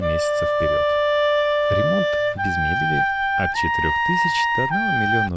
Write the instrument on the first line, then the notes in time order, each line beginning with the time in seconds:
clarinet
0.00 D5
2.36 G5
3.54 A#5
4.70 G5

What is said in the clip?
месяца вперед. Ремонт без мебели от 4 тысяч до 1 миллиона